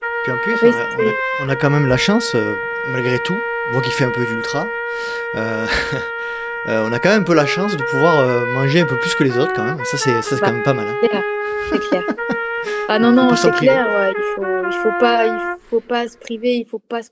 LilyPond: \new Staff \with { instrumentName = "trumpet" } { \time 4/4 \tempo 4 = 123 ais'2 c''4 ais'4~ | ais'1~ | ais'1~ | ais'2. gis'4 |
ais'4 b'4 ais'4 fis'4 | b'8 a'8 gis'2.~ | gis'4 ais'4 gis'8 fis'8 f'4 | ais'4 gis'8 fis'8 f'2 | }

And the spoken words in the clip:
Puis en plus, on a, on a, quand même la chance, malgré tout, moi qui fais un peu d'ultra, euh, euh, on a quand même un peu la chance de pouvoir euh, manger un peu plus que les autres quand même. Ça c'est ça c'est bah, quand même pas mal. Hein. C'est clair. ah non non c'est clair. Ouais, il faut il faut pas il faut pas se priver, il faut pas se